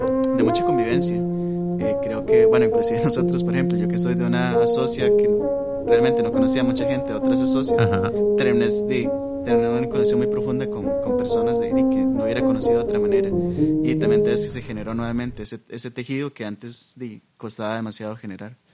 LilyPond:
\new Staff \with { instrumentName = "tuba" } { \time 4/4 \tempo 4 = 133 c'4 f'4 f2 | cis'4 a4 ais4 f4~ | f2 ais4 gis4 | cis'4 ais4 c'4 cis'4 |
c'4 ais4 gis2 | cis'4 ais4 gis2 | cis'8 b8 ais4 c'4 cis'8 c'8 | ais8 gis8 g8 f8 dis4 gis4 | }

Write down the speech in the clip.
de mucha convivencia. Eh, creo que, bueno, inclusive nosotros, por ejemplo, yo que soy de una asocia que realmente no conocía a mucha gente otras asocias, Ajá. terminé de tener una conexión muy profunda con, con personas de, de que no hubiera conocido de otra manera. Y también entonces se generó nuevamente ese, ese tejido que antes de, costaba demasiado generar.